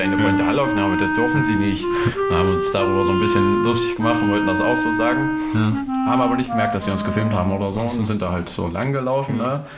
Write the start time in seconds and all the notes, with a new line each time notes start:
0.00 D4
0.59 D#4
1.79 F4
2.14 G4
2.76 F4
3.97 D#4
5.68 C#4
5.84 C4
6.46 A#3
6.76 G#3